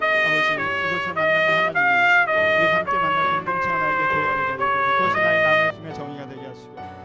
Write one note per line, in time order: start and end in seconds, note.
0.00 0.57 D#5
0.57 1.15 C#5
1.15 1.72 D#5
1.74 2.26 F5
2.26 2.84 D#5
2.86 3.43 C#5
3.46 4.58 C5
4.58 5.14 C#5
5.14 5.70 D#5